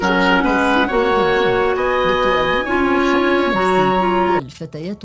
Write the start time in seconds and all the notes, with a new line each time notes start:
0.00 F#3 C#4 A#4 F#5
0.43 G#3 B4
0.87 A#3 F#4 C#5
1.74 B3 D#5 G#5
2.64 C#4 F4 C#5
3.53 F#3 F#4 A#5
3.99 F4